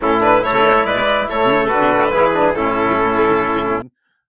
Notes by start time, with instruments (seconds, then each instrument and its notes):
0.01 bassoon A2, trombone C#4, trumpet E4, violin A4
0.20 trombone D4, violin B4
0.40 bassoon A3, trombone E4, trumpet A4, violin C#5
0.83 bassoon G#3, trumpet B4, violin D5
1.29 bassoon A3, trumpet A4, violin C#5
1.66 bassoon D3, trombone F#4, violin B4
2.11 bassoon E3, trombone E4, trumpet G#4
2.34 trombone D4
2.54 bassoon A2, trombone C#4, trumpet E4, violin A4